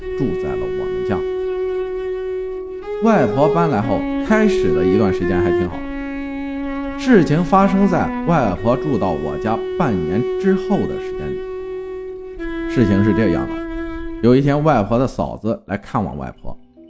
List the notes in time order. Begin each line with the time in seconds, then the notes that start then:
0.00 F#4
2.82 G#4
3.81 C#4
4.27 F#4
5.20 F4
5.71 C#4
7.59 B3
8.57 F#4
12.37 E4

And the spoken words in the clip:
住在了我们家。外婆搬来后，开始的一段时间还挺好。事情发生在外婆住到我家半年之后的时间里。事情是这样的：有一天，外婆的嫂子来看望外婆，